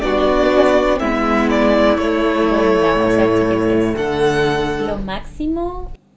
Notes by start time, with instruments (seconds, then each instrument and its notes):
0.00 cello B3, viola D4, violin F#4 D5
0.99 cello G#3, viola B3, violin E4 E5
1.50 violin D5
1.97 cello A3, viola A3, violin C#5
2.96 cello A2
3.96 cello D3, violin A4 F#5